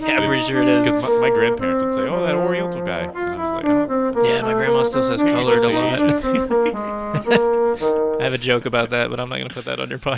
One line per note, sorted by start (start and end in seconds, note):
0.00 0.52 D#4
0.52 1.03 D4
1.05 1.57 A#3
1.58 2.09 C4
2.09 3.12 F3
3.13 3.36 F4
3.36 3.62 E4
3.62 3.87 D4
3.87 4.13 C4
4.13 4.39 A#3
4.40 4.64 A3
4.64 4.89 A#3
4.91 5.16 C4
5.16 5.42 D4
5.45 5.70 A#3
5.70 5.96 D#4
5.96 6.22 D4
6.22 6.47 C4
6.49 6.72 A#3
6.72 7.24 G#3
7.24 7.76 A#3
7.79 8.31 D#3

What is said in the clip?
yeah, I'm pretty sure it is. Because my, my grandparents would say, "Oh, that Oriental guy," and I was like, "I don't." I think- Yeah, my grandma still says I think you colored a lot. I have a joke about that, but I'm not gonna put that on your Uh,